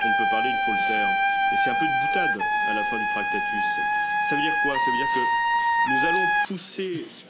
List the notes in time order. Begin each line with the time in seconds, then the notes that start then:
0.00 G5
2.39 G#5
4.74 A#5
5.87 G#5